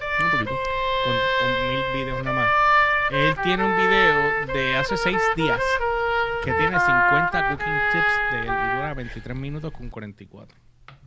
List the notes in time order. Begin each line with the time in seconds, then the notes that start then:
0.00 D5
0.45 C5
2.25 D5
3.12 C5
3.36 G4
3.57 A4
4.47 C5
4.88 A#4
5.12 A4
5.38 A#4
5.57 C5
5.79 A#4
6.48 A4
6.72 F4
7.31 G4
7.59 G#4
8.46 G4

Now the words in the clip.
un poquito. con un mil videos nada más. Él tiene un video de hace seis días que tiene 50 cooking tips de él y dura 23 minutos con 44.